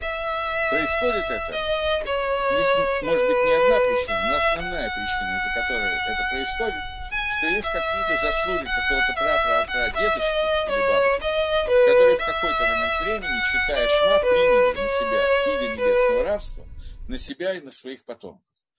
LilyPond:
\new Staff \with { instrumentName = "violin" } { \time 4/4 \tempo 4 = 118 e''2. dis''4 | cis''2 b'2 | e''4 fis''2.~ | fis''2 gis''4 e''4~ |
e''4 fis''4 e''4 fis''8 e''8 | dis''4 cis''4 dis''4 b'4 | e''2 fis''4 d''4 | b'4 cis''2 b'4 | }